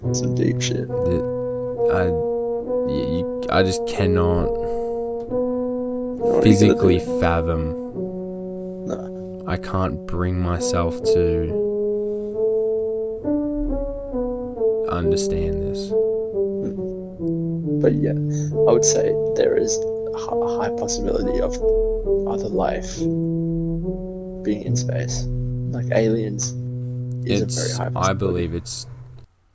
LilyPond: \new Staff \with { instrumentName = "tuba" } { \time 4/4 \tempo 4 = 68 b,4 b4 ais4 b4 | ais8 gis8 ais4 b4 ais4 | b4 fis2. | b8 a8 gis4 a4 d'8 cis'8 |
b8 a8 g4 a8 g8 fis8 e8 | d4 a2 ais4 | b8 a8 g8 fis8 e4 fis4 | b,1 | }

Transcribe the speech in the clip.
Some deep shit. that I, you, you, I just cannot You know what you gotta physically fathom. No. I can't bring myself to understand this. But yeah, I would say there is a high possibility of other life being in space, like aliens. Is a It's very high I believe it's